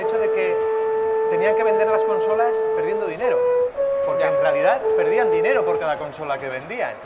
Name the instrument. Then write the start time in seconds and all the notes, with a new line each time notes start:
horn
0.00 A4
3.20 B4
3.74 C#5
4.81 A4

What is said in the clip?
hecho de que tenían que vender las consolas perdiendo dinero. Porque Ya. en realidad perdían dinero por cada consola que vendían.